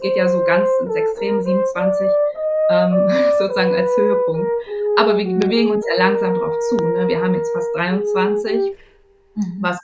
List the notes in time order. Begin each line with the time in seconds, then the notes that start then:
0.00 C5
0.86 A4
1.17 A#4
1.44 C5
1.76 D5
2.35 D#5
2.91 D5
3.49 B4
4.34 A#4
4.67 G#4
5.25 F#4
5.53 G#4
5.81 A#4
7.87 G#4
8.45 G4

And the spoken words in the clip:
geht ja so ganz ins Extrem 27 ähm, sozusagen als Höhepunkt. Aber wir bewegen uns ja langsam drauf zu. Ne? Wir haben jetzt fast 23. Mhm. Was